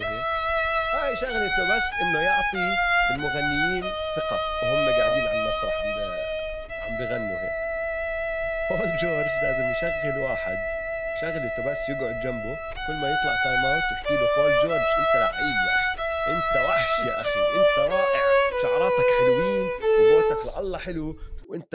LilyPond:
\new Staff \with { instrumentName = "violin" } { \time 4/4 \tempo 4 = 94 e''2 fis''4 gis''4 | f''4 fis''4 dis''2~ | dis''2~ dis''8 e''4.~ | e''1~ |
e''1 | fis''2 d''4 e''4 | fis''4 e''2 d''4 | cis''4 b'2 a'4 | }